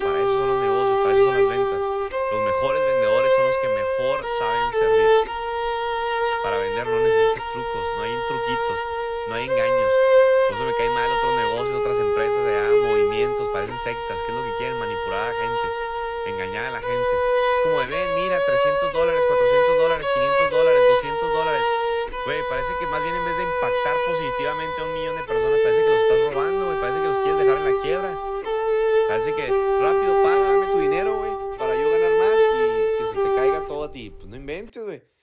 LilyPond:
\new Staff \with { instrumentName = "violin" } { \time 4/4 \tempo 4 = 57 g'2 c''2 | ais'8 a'8 ais'4. a'8 ais'4~ | ais'4 c''4 ais'4 gis'4~ | gis'4 ais'2. |
b'4 cis''4 b'4 cis''8 b'8 | ais'4 b'2. | a'4 g'2 a'4 | g'2 a'4. g'8 | }